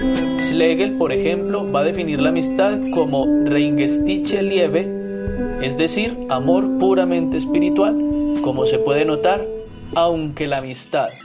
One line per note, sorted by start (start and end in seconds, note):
0.00 1.06 C4
1.06 2.13 G3
2.15 3.21 C4
3.21 4.28 D4
4.28 5.35 G3
5.36 6.43 B3
6.43 7.46 C4
7.46 8.53 D4
8.56 9.63 A3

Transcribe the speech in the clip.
Schlegel, por ejemplo, va a definir la amistad como Reingestiche Liebe, es decir, amor puramente espiritual. Como se puede notar, aunque la amistad